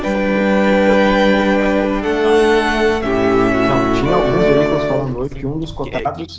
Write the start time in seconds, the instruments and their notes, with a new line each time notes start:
0.00 cello G3, viola D4, violin B4 G5
2.01 cello A3, violin A4 F#5
3.01 cello A2, viola C#4, violin G4 E5
3.52 violin F#4
4.04 cello D3, viola A3, violin D5